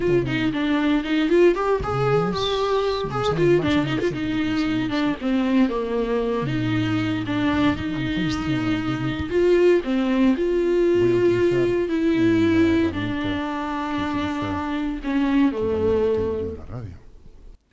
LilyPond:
\new Staff \with { instrumentName = "viola" } { \time 4/4 \tempo 4 = 116 f'8 dis'8 d'4 dis'8 f'8 g'8 gis'8~ | gis'8 g'4. gis'8 f'8 d'8 dis'16 f'16 | dis'4. d'8 c'4 ais4~ | ais8 dis'4. d'4 dis'4~ |
dis'2 f'4 c'4 | f'2. e'4~ | e'4 d'2.~ | d'4 cis'4 a2 | }